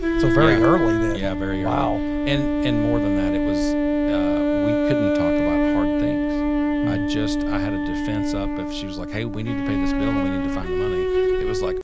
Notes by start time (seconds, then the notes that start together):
0.00 E4
1.20 D4
9.44 C#4
10.64 F#4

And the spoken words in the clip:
So very Yeah. early then. Yeah, very early. Wow. And and more than that, it was uh, we couldn't talk about hard things. I Mm. just I had a defense up if she was like, "Hey, we need to pay this bill and we need to find the money." It was like,